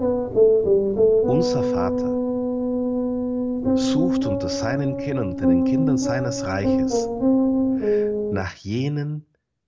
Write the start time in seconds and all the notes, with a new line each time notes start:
0.00 B3
0.34 A3
0.65 G3
0.96 A3
1.23 B3
3.64 C4
4.21 C#4
5.41 C4
6.01 C#4
6.63 C4
6.90 A#3
7.20 C4
7.80 G#3